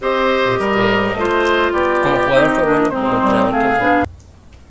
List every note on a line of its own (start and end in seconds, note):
0.01 0.59 C4
0.01 1.17 G4
0.01 0.59 C5
0.01 1.72 D#5
0.59 1.13 G3
0.59 1.17 A#4
1.13 1.71 A3
1.13 2.32 F4
1.13 1.73 C5
1.72 2.30 B3
1.72 2.89 G4
1.72 2.31 D5
2.32 2.60 C4
2.32 2.61 D#4
2.32 2.89 D#5
2.60 2.90 A#3
2.60 2.90 D4
2.89 3.78 C4
2.89 3.52 D#4
2.89 3.48 C5
2.96 3.22 G#3
3.22 3.49 G3
3.49 3.78 A3
3.49 4.05 G#4
3.49 4.05 F5
3.78 4.05 B3
3.78 4.05 D4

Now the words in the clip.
este, como jugador fue bueno, como entrenador quién sabe.